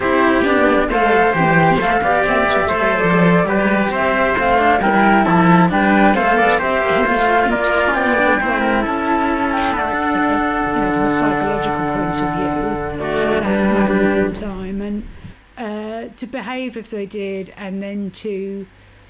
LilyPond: <<
  \new Staff \with { instrumentName = "flute" } { \time 4/4 \tempo 4 = 134 c''4 d''4 f''4 g''4 | f''4 e''4.~ e''16 d''4~ d''16~ | d''8. e''4 f''4 g''4 a''16~ | a''8. g''4 f''4 e''4 f''16~ |
f''8. d''4 g''2 a''16~ | a''4~ a''16 g''8 fis''2~ fis''16~ | fis''1~ | fis''4 d''4 b'2 | }
  \new Staff \with { instrumentName = "trumpet" } { \time 4/4 g'2 c''2~ | c''8 d''4. c''4.~ c''16 b'16~ | b'8. c''2 ais'4 a'16~ | a'8. b'4 c''8 d''8 c''4~ c''16~ |
c''8. ais'4 d''4 c''8 ais'8 a'16~ | a'1~ | a'1~ | a'4 fis'4 d'4 g'4 | }
  \new Staff \with { instrumentName = "cello" } { \time 4/4 e'4 d'4 a'4 g'4 | a'8 g'4. a'4.~ a'16 g'16~ | g'4.~ g'16 c'8 d'8 e'4~ e'16~ | e'8. d'4 a'4 g'4 f'16~ |
f'2~ f'16 d'8 e'4~ e'16~ | e'4.~ e'16 d'2~ d'16~ | d'1~ | d'4 a4 g4 d'4 | }
  \new Staff \with { instrumentName = "cello" } { \time 4/4 c'4 b4 a4 e4 | a8 b8 c'8 b8 a8. f4 g16~ | g8. c'4 a4 g4 f16~ | f8. g4 a8 b8 c'8 ais8 a16~ |
a8. ais4 b4 c'4 cis'16~ | cis'4.~ cis'16 d'2 d16~ | d1~ | d2 g2 | }
>>